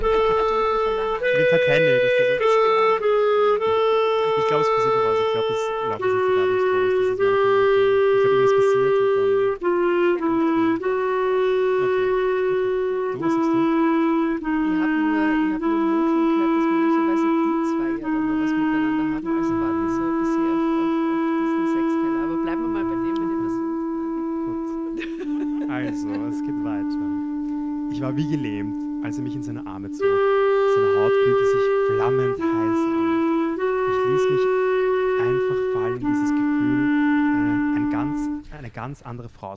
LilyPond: \new Staff \with { instrumentName = "clarinet" } { \time 4/4 \tempo 4 = 50 a'4 b'4 a'8 gis'8 a'4~ | a'4 fis'4 g'2 | f'8 e'8 fis'2 e'4 | dis'4 e'2 dis'4 |
e'1~ | e'4 d'2.~ | d'4 g'2 e'4 | fis'2 d'2 | }